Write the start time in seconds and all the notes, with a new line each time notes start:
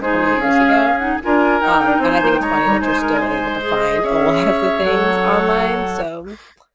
0.00 G#3 D#4 G#4 C5
0.36 C#4 F5
0.98 D#4 F#5
1.22 D4 F4 A#4 G#5
1.61 D#4 G5
1.85 D4
1.98 C4 C5 G#5
2.21 A#3
2.33 G#3 G5
2.41 C#5 A#5
2.65 G3
2.80 G#3 C5 G#5
3.01 A#4
3.20 C5
3.61 G#4 D#5
4.02 C#4 C#5 E5
4.81 F#3 A4 F#5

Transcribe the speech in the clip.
20 years ago. Um, and I think it's funny that you're still able to find a lot of the things online. So